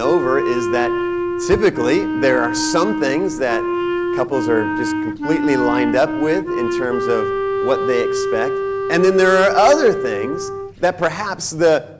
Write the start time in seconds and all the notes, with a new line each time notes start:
0.00 F4
1.70 D#4
3.46 F4
4.28 D#4
5.19 D4
6.01 D#4
6.43 F4
6.87 G4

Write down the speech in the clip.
over is that typically there are some things that couples are just completely lined up with in terms of what they expect. And then there are other things that perhaps the